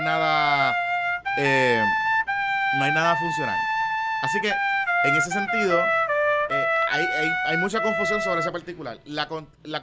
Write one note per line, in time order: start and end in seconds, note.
0.00 1.22 F5
1.24 1.44 G5
1.44 2.25 A5
2.26 3.03 G5
3.03 4.45 A5
4.49 4.86 G5
4.86 5.26 F5
5.29 5.47 G5
5.47 5.68 F5
5.69 6.08 E5
6.08 6.48 D5
6.49 6.89 E5
6.89 7.70 F#5
7.73 8.54 E5